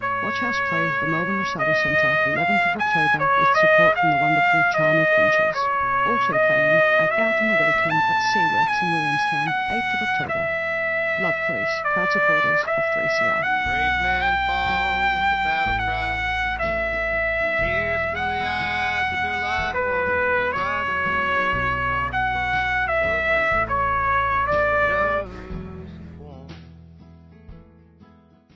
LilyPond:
\new Staff \with { instrumentName = "trumpet" } { \time 4/4 \tempo 4 = 76 cis''2 dis''4 f''8 gis''8 | cis''8 dis''8 f''4 dis''4 cis''4 | dis''4 e''4 a''4 gis''4 | fis''4 e''2 d''4 |
e''4 fis''4 g''2 | fis''4 e''2 fis''4~ | fis''4 b'4 cis''2 | fis''4 e''4 cis''4 d''4 | }